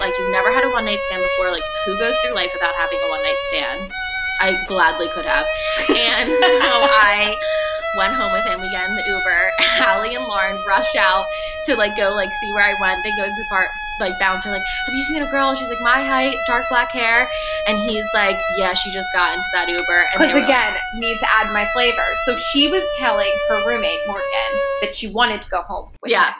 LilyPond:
\new Staff \with { instrumentName = "violin" } { \time 4/4 \tempo 4 = 77 b'4 cis''4 dis''4 cis''4~ | cis''4 fis''4 dis''2 | b'8 cis''8 dis''4 e''4 fis''4 | e''4 dis''2 gis''4~ |
gis''2 fis''4. e''8~ | e''2 dis''4 e''4 | fis''2. e''4~ | e''4 d''2 cis''4 | }